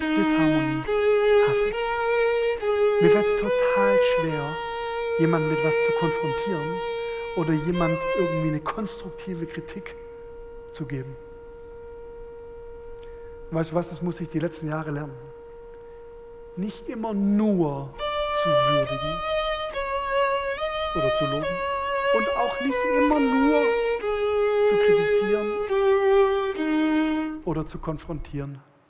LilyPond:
\new Staff \with { instrumentName = "violin" } { \time 4/4 \tempo 4 = 70 dis'4 gis'4 ais'4 gis'4 | b'4 ais'2.~ | ais'4 c''4 ais'2~ | ais'1~ |
ais'1~ | ais'4 d''4 dis''4 cis''4 | dis''4 cis''4. b'8 ais'4 | gis'2 g'4 dis'4 | }